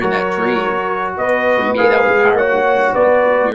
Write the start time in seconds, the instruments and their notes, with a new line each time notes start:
0.00 tuba F#3, trombone F#4, horn A#4, trumpet C#5
1.16 tuba B3, horn B4, trumpet D#5
1.76 tuba A#3, trombone G#4, trumpet F5
2.08 tuba G#3
2.32 tuba A#3, trombone F#4, horn C#5, trumpet F#5
2.92 tuba B3, horn B4, trumpet D5